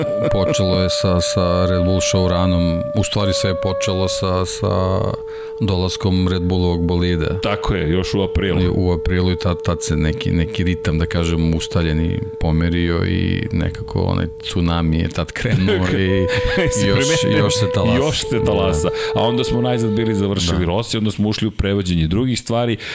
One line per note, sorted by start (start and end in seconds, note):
0.00 3.19 D5
3.19 4.26 C#5
4.28 16.04 A4
16.04 18.19 B4
18.20 20.34 A4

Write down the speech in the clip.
da. počelo je sa, sa Red Bull showrunom, u stvari sve je počelo sa, sa dolaskom Red Bullovog bolida. Tako je, još u aprilu. I u aprilu i tad, tad se neki, neki ritam, da kažem, ustaljeni pomerio i nekako onaj tsunami je tad krenuo i još, još se talasa. Još se talasa. Da. A onda smo najzad bili završili da. Rossi, onda smo ušli u prevođenje drugih stvari.